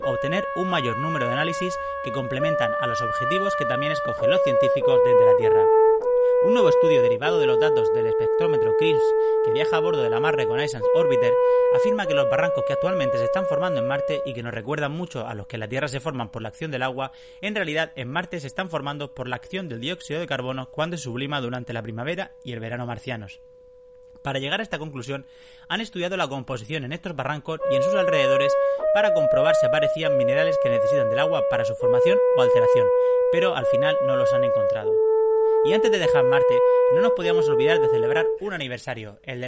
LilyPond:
\new Staff \with { instrumentName = "horn" } { \time 4/4 \tempo 4 = 50 cis''2 d''4. cis''8 | b'8 a'8 b'4 a'2~ | a'4 b'4 cis''2 | b'1~ |
b'1~ | b'2. cis''4 | dis''4 cis''4. b'4. | cis''4 a'4 b'4 a'4 | }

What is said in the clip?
obtener un mayor número de análisis que complementan a los objetivos que también escogen los científicos desde la Tierra. Un nuevo estudio derivado de los datos del espectrómetro CRISP que viaja a bordo de la Mars Reconnaissance Orbiter afirma que los barrancos que actualmente se están formando en Marte y que nos recuerdan mucho a los que en la Tierra se forman por la acción del agua, en realidad en Marte se están formando por la acción del dióxido de carbono cuando se sublima durante la primavera y el verano marcianos. Para llegar a esta conclusión, han estudiado la composición en estos barrancos y en sus alrededores para comprobar si aparecían minerales que necesitan del agua para su formación o alteración, pero al final no los han encontrado. Y antes de dejar Marte, no nos podíamos olvidar de celebrar un aniversario, el de